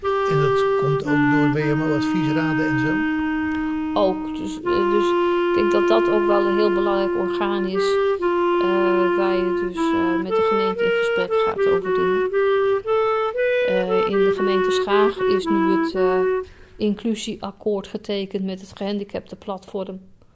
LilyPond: \new Staff \with { instrumentName = "clarinet" } { \time 4/4 \tempo 4 = 117 g'2 d'4 dis'4~ | dis'1~ | dis'4 f'2.~ | f'2. g'4 |
f'2. e'4 | a'4 ais'4 a'8 g'8 fis'4 | g'4 a'4 b'4 a'8 g'8 | fis'4 g'8 fis'8 e'4 fis'4 | }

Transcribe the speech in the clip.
En dat komt ook door WMO-adviesraden en zo? Ook. Dus, eh, dus ik denk dat dat ook wel een heel belangrijk orgaan is. Uh, waar je dus uh, met de gemeente in gesprek gaat over dingen. Uh, in de gemeente Schaag is nu het inclusieakkoord getekend met het gehandicaptenplatform.